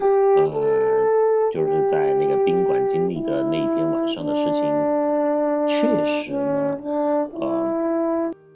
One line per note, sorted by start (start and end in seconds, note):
0.00 0.51 G4
0.52 1.56 A4
1.56 3.12 G4
3.14 4.17 E4
4.17 6.26 D4
6.26 6.78 C#4
6.78 7.30 D4
7.32 8.33 E4